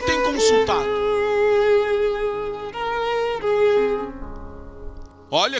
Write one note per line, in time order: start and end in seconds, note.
0.00 0.34 B4
0.36 0.67 A4
0.67 2.72 G#4
2.72 3.40 A#4
3.41 4.09 G#4